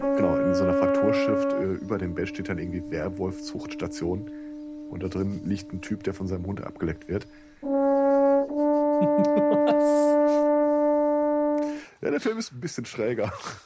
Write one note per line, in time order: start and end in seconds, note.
0.00 1.68 C#4
1.68 7.59 D4
7.62 8.47 C#4
8.48 11.85 D4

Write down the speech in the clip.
Genau, in so einer Frakturschrift äh, über dem Bett steht dann irgendwie Werwolf-Zuchtstation. Und da drin liegt ein Typ, der von seinem Hund abgeleckt wird. Was? Ja, der Film ist ein bisschen schräger.